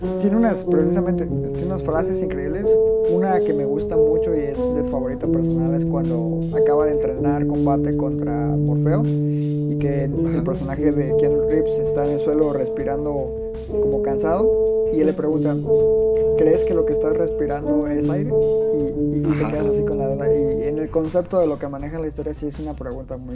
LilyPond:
\new Staff \with { instrumentName = "tuba" } { \time 4/4 \tempo 4 = 92 fis4 f4 cis4 fis4 | a4 gis4 a4 b4 | e2 a4 d4~ | d2.~ d8 e8 |
fis8 d8 a2.~ | a4 gis4 a4 fis8 d8 | a2. d'8 d8 | a4 d4 gis4 a4 | }